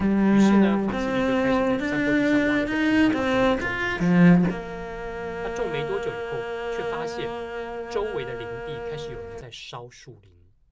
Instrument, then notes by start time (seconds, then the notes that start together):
cello
0.00 G3
0.92 C4
1.79 D4
2.67 D#4
3.13 C4
3.60 F4
3.99 F3
4.50 A#3